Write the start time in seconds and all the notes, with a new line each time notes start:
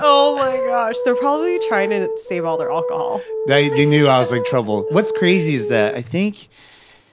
0.00 B4
0.39 C5
0.86 B4
1.31 A4
2.25 B4
3.25 A4
4.16 B4
4.64 A4
5.55 G#4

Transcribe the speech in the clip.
Oh my gosh. They're probably trying to save all their alcohol. They, they knew I was like trouble. What's crazy is that I think